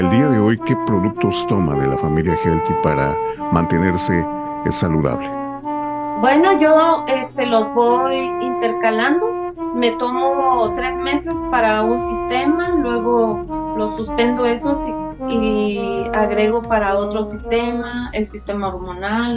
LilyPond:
\new Staff \with { instrumentName = "saxophone" } { \time 4/4 \tempo 4 = 107 c'4 e'4 f'4 g'4 | a'2 d'2~ | d'4 cis'4 d'2~ | d'4 cis'4 f'2~ |
f'4 e'4 f'2 | e'4 f'2. | dis'4 d'4 dis'4 c'4 | ais2 gis4 ais4 | }